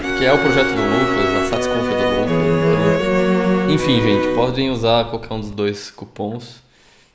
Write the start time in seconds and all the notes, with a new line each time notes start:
0.00 A#3 C#4 F#4 F#5
0.75 E5
1.51 B3 D#5
2.26 E3 G#4 C#5
2.65 A#3
2.81 G#3
2.99 F#3 A#3 F#4
3.73 B2 D#4 B4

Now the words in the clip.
Porque é o projeto do Lucas, a SatsConf é do Lucas. Então, enfim, gente, podem usar qualquer um dos dois cupons.